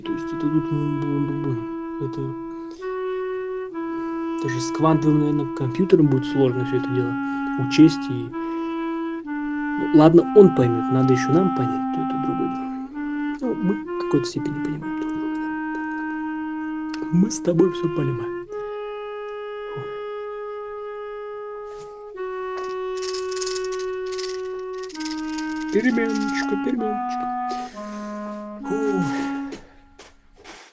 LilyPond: \new Staff \with { instrumentName = "clarinet" } { \time 4/4 \tempo 4 = 65 e'2. fis'4 | e'2~ e'8 d'8 cis'4~ | cis'4 e'4 d'4 c'4~ | c'2 d'8 dis'8 f'8 d'8 |
dis'2. f'4 | gis'1 | fis'2. dis'4 | cis'4 b4 gis4 cis'4 | }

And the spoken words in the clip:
То есть это тут... Это даже с квантовым, наверное, компьютером будет сложно все это дело учесть и ну, ладно, он поймет, надо еще нам понять, то это другое дело. Ну, мы в какой-то степени понимаем друг друга, да. да, да. Мы с тобой все понимаем. Фу. Переменочка, переменочка. Фу.